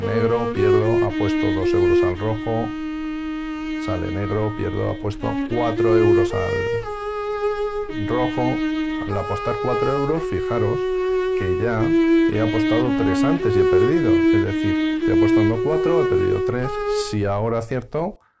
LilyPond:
\new Staff \with { instrumentName = "viola" } { \time 4/4 \tempo 4 = 112 ais4 fis'8 f'8 dis'4 f'4 | dis'1~ | dis'4.~ dis'16 cis'8 dis'8 f'4 ais'16~ | ais'8. gis'2 dis'4~ dis'16~ |
dis'4 gis'2 fis'4~ | fis'2 e'4 dis'4 | cis'4 fis'4 e'4 dis'4 | e'4 fis'2 gis'4 | }